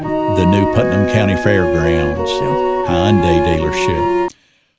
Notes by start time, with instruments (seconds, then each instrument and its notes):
0.00 tuba D#4, viola F#4, horn D#5, flute A#5
0.73 tuba B3, flute G#5
1.42 tuba C#4, viola F4, horn C#5
1.82 tuba B3
2.16 tuba A#3, viola F#4, flute A#5
2.48 tuba B3
2.84 tuba C#4, viola F4, flute G#5
3.58 tuba F#3, viola F#4, flute A#5
3.94 viola F4